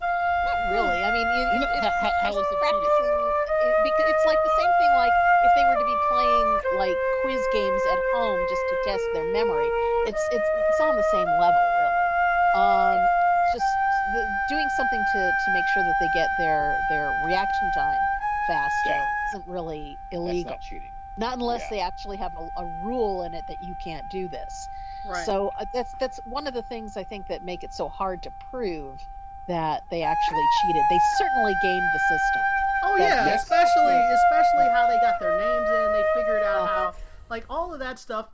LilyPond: \new Staff \with { instrumentName = "flute" } { \time 4/4 \tempo 4 = 52 f''2 d''4 dis''4 | f''4 d''8. c''2 ais'16~ | ais'8. dis''4 f''2 g''16~ | g''2.~ g''8. gis''16~ |
gis''8. g''2.~ g''16~ | g''1~ | g''2 gis''16 ais''16 gis''8 g''4~ | g''4 f''4. dis''4. | }